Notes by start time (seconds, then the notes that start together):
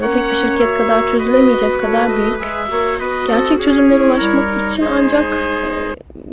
0.00 A#3 C#4 C#5 F#5
0.59 F#4 E5
1.18 B3 B4 D#5
1.80 A3 C#5
2.07 D#5
2.39 G#3 G#4 E5
2.68 A#3 F#4 C#5
2.98 B3 B4 D#5
3.28 C4 A4
3.58 C#4 G#4 C#5
3.89 E4
4.17 G3 A#4
4.46 D#4
4.80 G#3 G#4 C5